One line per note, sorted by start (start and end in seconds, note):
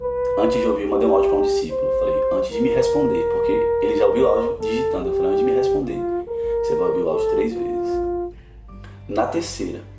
0.00 0.82 B4
0.82 1.65 G4
1.69 2.50 C5
2.50 4.59 A#4
4.59 5.00 A4
5.00 5.83 G4
5.84 6.25 F4
6.27 7.09 A#4
7.09 7.50 A4
7.50 8.33 F4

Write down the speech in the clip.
antes de ouvir, eu mandei um áudio para um discípulo. Eu falei, antes de me responder, porque ele já ouviu o áudio digitando. Eu falei, antes de me responder, você vai ouvir o áudio três vezes. Na terceira,